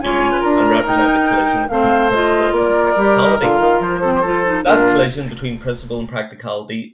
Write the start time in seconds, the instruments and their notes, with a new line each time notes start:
0.00 bassoon C#3, clarinet F4, oboe C#5, flute G#5
0.31 oboe B4
0.40 bassoon D4, oboe A#4, flute A#5
0.84 bassoon D#4, clarinet D#4, flute G5
1.68 bassoon A3, clarinet C4, oboe C5, flute F5
2.13 clarinet F4, flute D#5
2.51 bassoon A#3, oboe A#4, flute D5
2.96 bassoon G3, clarinet G4
3.17 flute D#5
3.40 bassoon D3, clarinet F4, flute F5
3.59 bassoon D#3
3.79 bassoon F3, flute C5
4.01 clarinet C4, oboe A4
4.15 oboe G4 A4
4.24 clarinet F4
4.44 clarinet D#4
4.63 bassoon A#2, clarinet D4, oboe F4, flute A#4